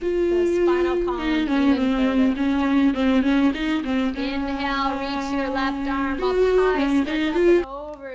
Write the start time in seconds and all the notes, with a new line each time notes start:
0.02 F4
1.18 D#4
1.47 C#4
1.76 C4
2.36 C#4
2.94 C4
3.22 C#4
3.53 D#4
3.84 C4
4.14 C#4
6.18 F#4
6.74 C#4
7.06 D#4
7.33 F4